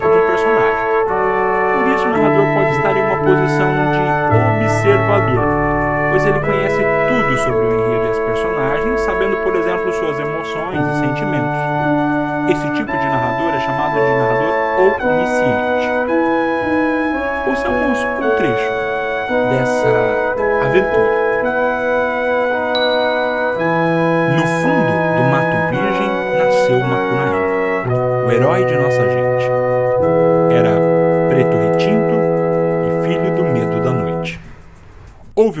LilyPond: <<
  \new Staff \with { instrumentName = "trumpet" } { \time 4/4 \tempo 4 = 56 cis''4 d''4 e''4 fis''4 | e''4 d''4 e''4 cis''4~ | cis''2 fis''2 | a''2 fis''4 gis''4~ |
gis''4 fis''2 gis''4 | fis''2 gis''2 | fis''4. e''8 dis''2 | e''1 | }
  \new Staff \with { instrumentName = "horn" } { \time 4/4 a'1~ | a'2 b'4 a'4~ | a'1~ | a'4 cis''4 b'2 |
cis''2 b'2~ | b'1~ | b'4 ais'4 fis'2 | gis'1 | }
  \new Staff \with { instrumentName = "trombone" } { \time 4/4 e'4 fis'4 e'4. d'8~ | d'8 cis'8 fis'4 e'2~ | e'2 d'2 | e'2 dis'4 e'4~ |
e'2 dis'4 e'4~ | e'4 dis'4 e'4 dis'4 | cis'8 b8 cis'4 b2~ | b1 | }
  \new Staff \with { instrumentName = "tuba" } { \time 4/4 a4 fis4 d8 cis8 d4 | a,4 d4 gis4 a4~ | a2 d4 d'4 | cis'4 a4 b4 e'8 dis'8 |
cis'8 b8 a4 b8 a8 gis8 a8 | b2 e2 | fis2 b,2 | e1 | }
>>